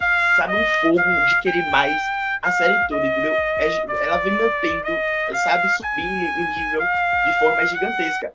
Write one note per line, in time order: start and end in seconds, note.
0.00 0.46 F5
0.46 0.95 D#5
0.96 1.45 F5
1.45 2.42 G5
2.43 2.90 F5
2.90 3.87 D#5
3.87 4.83 D5
4.83 5.31 D#5
5.32 5.80 F5
5.82 6.79 G#5
6.79 7.74 F5
7.74 8.22 F#5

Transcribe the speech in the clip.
sabe, um fogo de querer mais a série toda, entendeu? É, ela vem mantendo, é, sabe, subindo o nível de forma gigantesca.